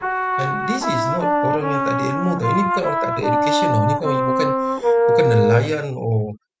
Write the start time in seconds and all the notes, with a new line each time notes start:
0.01 F#4
0.82 E4
1.20 D4
1.61 C#4
2.42 F4
2.83 E4
3.22 D4
4.02 C4
4.81 A#3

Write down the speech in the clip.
And this is not orang yang tak ada ilmu tau. Ini bukan orang tak ada education tau. Ini kan bukan bukan nelayan or